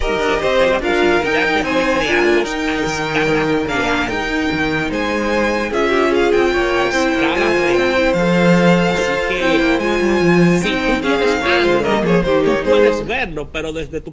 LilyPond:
<<
  \new Staff \with { instrumentName = "violin" } { \time 4/4 \tempo 4 = 147 dis''2 f''4 g''4 | gis''2 g''2~ | g''4 f''4 g''2 | gis''2 e''4 f''8 g''8~ |
g''2 gis''4 g''4 | f''2. g''4 | gis''2 g''4 f''4~ | f''4 dis''8 cis''8 c''8 cis''8 c''4 | }
  \new Staff \with { instrumentName = "violin" } { \time 4/4 ais'4 c''4 ais'2 | c''4 ais'2.~ | ais'1 | c''2 gis'8 g'8 gis'4 |
cis''4 c''2.~ | c''1~ | c''2. gis'4 | cis''8 c''8 ais'8 gis'8 g'4 gis'4 | }
  \new Staff \with { instrumentName = "viola" } { \time 4/4 g'2 f'4 dis'4~ | dis'4 f'4 dis'2~ | dis'4 d'4 dis'2~ | dis'2 f'2~ |
f'4 e'4 f'4. e'8 | a'2. e'4 | f'2 dis'4 cis'8 dis'8 | f'4 ais4 dis'2 | }
  \new Staff \with { instrumentName = "cello" } { \time 4/4 dis'8 d'8 c'4 d'4 dis'4 | c'4 d'4 dis'4 dis4~ | dis4 ais4 dis'4 dis4 | gis2 cis'4. c'8 |
ais4 c'8 ais8 a8 ais8 c'4 | f2 f'4 c'8 ais8 | gis8 g8 f4 c'4 cis'8 c'8 | ais8 gis8 g8 f8 dis4 gis4 | }
>>